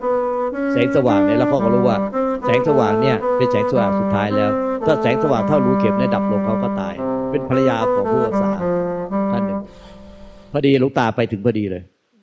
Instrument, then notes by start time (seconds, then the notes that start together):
bassoon
0.00 B3
0.51 C#4
1.06 D4
1.57 G3
2.11 C4
2.41 B3
2.64 A3
3.19 B3
3.74 G3
4.29 C4
4.80 A3
5.34 G3
6.95 C3
7.50 C4
7.78 B3
8.02 A3
8.30 G3
8.57 F3
9.09 G3